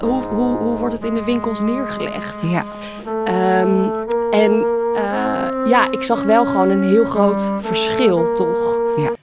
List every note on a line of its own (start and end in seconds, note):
0.00 1.00 G#2
1.00 3.04 G#3
3.05 4.06 A3
4.06 5.08 A#3
5.09 6.09 C4
6.09 7.11 C#4
7.13 7.62 G3
7.62 8.13 A3
8.14 9.15 A#3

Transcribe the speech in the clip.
Hoe, hoe, hoe wordt het in de winkels neergelegd? Ja. Ehm, en eh, ja, ik zag wel gewoon een heel groot verschil toch Ja.